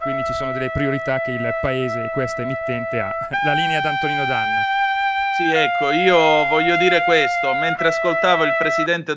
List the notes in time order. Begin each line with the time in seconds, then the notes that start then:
0.00 E5
3.32 G5
5.54 F5
7.78 E5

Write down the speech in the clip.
quindi ci sono delle priorità che il Paese e questa emittente ha. La linea d'Antonino Danna. Sì, ecco, io voglio dire questo. Mentre ascoltavo il Presidente